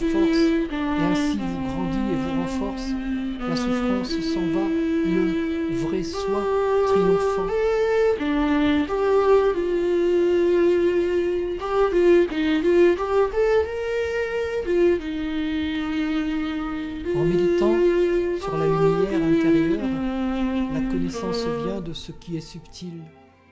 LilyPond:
\new Staff \with { instrumentName = "viola" } { \time 4/4 \tempo 4 = 88 e'4 d'4 c'2~ | c'4 b4 e'2~ | e'4 g'2 a'4 | d'4 g'4 f'2~ |
f'4 g'8 f'8 dis'8 f'8 g'8 a'8 | ais'4. f'8 dis'2~ | dis'4 f'2 g'4 | e'4 c'2 ais4 | }